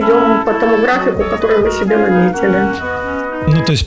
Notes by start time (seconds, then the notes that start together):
0.00 A2 C#4 E4 A4
0.43 A3 E4 A4 C#5
0.92 F#3 F#4 D#5
1.17 A4 C#5
1.40 G#3 G#4 B4
1.62 F#4 A#4
1.85 C#4 F4 G#4 F5
2.08 B3 D#4
2.31 A#3 C#4 F#4 F#5
2.79 B3 D#5
3.03 C#4
3.28 D#4
3.49 E4 G#4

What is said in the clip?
идем по тому графику, который мы себе наметили. Ну, то есть